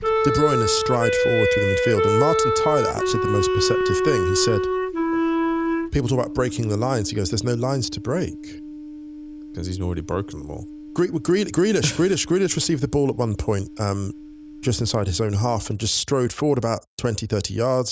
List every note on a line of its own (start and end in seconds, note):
0.02 0.99 A4
0.99 1.95 B4
1.95 2.94 A4
2.96 4.92 F#4
4.92 5.88 E4
5.88 15.72 D4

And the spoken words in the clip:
De Bruyne stride forward through the midfield, and Martin Tyler actually the most perceptive thing. He said, "People talk about breaking the lines." He goes, "There's no lines to break." because he's already broken them all. Gre- Gre- Grealish, Grealish, Grealish received the ball at one point um, just inside his own half and just strode forward about 20, 30 yards.